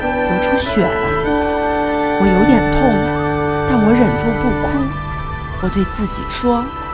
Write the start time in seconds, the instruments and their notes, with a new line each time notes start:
0.00 tuba B3, trombone D4, horn B4, trumpet G5
0.63 tuba C#4, trombone E4, horn A4, trumpet E5
1.23 tuba D4, trombone D4, trumpet F#5
2.37 tuba D3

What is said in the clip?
流出血来。我有点痛，但我忍住不哭。我对自己说